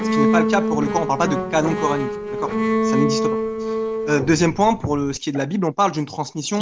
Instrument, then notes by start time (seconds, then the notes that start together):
double bass
0.00 A3
0.84 G#3
1.23 F#3
1.67 G#3
2.50 A3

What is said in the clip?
Ce qui n'est pas le cas pour le Coran. On parle pas de canon coranique, d'accord? Ça n'existe pas. Euh, deuxième point, pour le, ce qui est de la Bible, on parle d'une transmission.